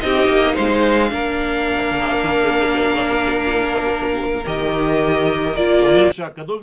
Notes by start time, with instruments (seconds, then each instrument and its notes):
0.00 cello C4, viola D#4, violin G4 D#5
0.28 cello A#3
0.54 cello G#3, violin C5 F5
1.09 cello A#3, viola D4, violin A#4
4.45 cello D#3, viola G4, violin D#5
5.55 cello A#3, viola F4, violin D5